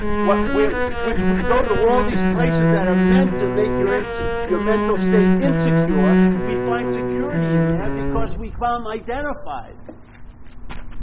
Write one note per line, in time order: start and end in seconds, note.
0.00 0.46 G#3
0.46 0.70 C#4
0.71 0.91 B3
0.91 1.15 A#3
1.16 1.40 F#3
1.41 1.64 B3
1.64 1.87 A#3
1.87 2.10 G#3
2.13 2.36 F#3
2.36 2.81 E3
2.81 3.28 F#3
3.29 3.88 B2
3.88 4.00 B3
4.01 4.48 A#3
4.48 4.95 G#3
4.95 5.42 F#3
5.44 5.88 E3
5.88 6.34 F#3
6.34 7.29 B2
7.32 7.79 E3
7.79 8.26 C#3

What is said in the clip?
What, where, which we go to all these places that are meant to make your, your mental state insecure. We find security in there because we become identified.